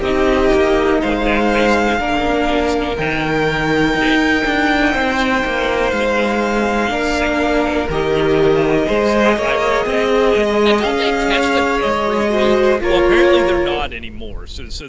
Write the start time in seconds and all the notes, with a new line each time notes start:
0.00 C4 D#4 G4 D#5
0.53 A#3
1.00 G#3 C5 F5
1.98 A#3 D4 A#4
2.96 D#3 D#4 G5
3.94 D#4
4.44 D4
4.92 C4 C5
5.44 A#3
5.90 G#3 F5
6.89 A#3 D4 A#4
7.89 D#3 G4 D#5
8.85 G#3 G#4 C5
9.36 A#3 C#5
9.85 C4 D#5
10.35 G#3
10.82 C#4 F5
11.31 C#5
11.81 G#3 D#5
12.29 F#4 C5
12.79 A#3 F4 A#4 C#5